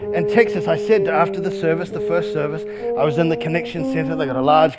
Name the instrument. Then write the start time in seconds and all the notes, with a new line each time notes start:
tuba
0.00 G#3
0.93 G3
1.89 G#3
2.78 A#3
3.77 C4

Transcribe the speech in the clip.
in Texas, I said after the service, the first service, I was in the connection center. They got a large